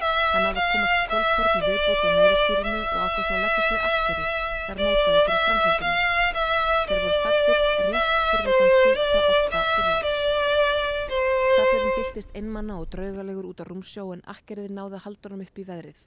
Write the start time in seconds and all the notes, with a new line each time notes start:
0.00 E5
0.55 F5
1.09 E5
1.61 D5
2.63 E5
4.77 D5
5.27 E5
5.80 F5
6.34 E5
6.87 D5
7.92 E5
8.45 C5
8.95 D5
9.51 E5
10.02 D5
11.09 C5